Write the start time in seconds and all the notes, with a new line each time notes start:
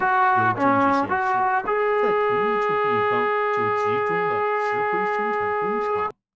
0.00 F#4
0.56 C#4
1.08 F#4
1.66 G#4